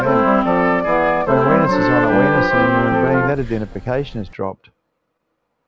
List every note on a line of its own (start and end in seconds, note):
0.00 0.24 A3
0.00 0.85 C4
0.00 0.44 E4
0.00 0.41 C5
0.24 0.44 G3
0.44 0.84 F3
0.44 0.82 A4
0.44 1.26 D5
0.82 1.25 E3
0.82 1.26 B3
0.82 1.24 G#4
1.25 1.46 A3
1.25 1.69 C4
1.25 1.67 E4
1.25 2.08 C5
1.48 1.66 G3
1.66 1.86 F#3
1.66 2.50 D4
1.66 2.07 A4
1.91 2.10 D3
2.07 2.31 G3
2.07 3.11 G4
2.07 2.48 B4
2.33 2.49 F3
2.48 2.70 E3
2.48 3.33 C4
2.48 2.89 C5
2.73 2.89 C3
2.89 3.30 F3
2.89 3.33 A4
3.12 3.32 F4